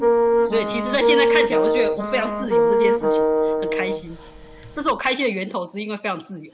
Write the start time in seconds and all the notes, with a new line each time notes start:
0.00 A#3
0.49 G#3
0.98 A#3
1.49 D#3
1.97 G#3
2.49 A#3
3.00 D#3